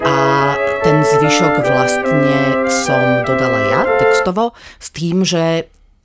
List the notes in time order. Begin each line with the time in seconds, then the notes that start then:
0.00 E4 G#4 B4 E5
0.40 C#4 C#5
0.80 A3 A4
1.21 D4 D5 F5
1.60 B3 G4 G5
2.02 C4 C5 E5
2.64 F5
2.84 B3 D5 G5
3.23 C4 C5 E5
3.65 B3
3.84 A3 A4 F5